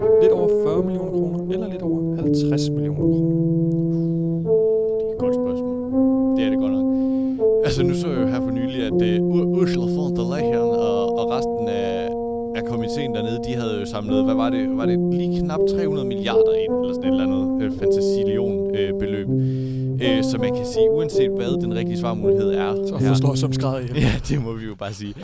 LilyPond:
\new Staff \with { instrumentName = "tuba" } { \time 4/4 \tempo 4 = 81 a8 gis8 fis8 f8 fis8 e8 d4 | e2 a4 b4 | c'2 a8 f8 c'4 | f2 ais2~ |
ais2. c'4 | f4 g4 a8 b8 c'4 | g2 c4 c'8 b8 | a8 g8 f4 g4 c4 | }